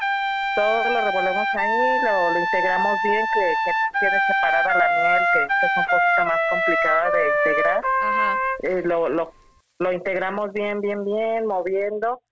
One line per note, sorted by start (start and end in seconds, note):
0.00 1.56 G5
1.57 3.91 A5
3.93 4.68 G5
4.68 5.46 F5
5.48 5.87 G5
5.87 6.25 F5
6.25 7.03 E5
7.03 7.81 D5
7.83 8.61 C5